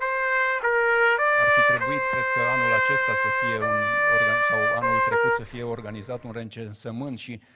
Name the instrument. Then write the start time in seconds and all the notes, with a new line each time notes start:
trumpet
0.00 C5
0.62 A#4
1.18 D5
1.80 C5
3.61 D5
4.81 C5
5.11 A#4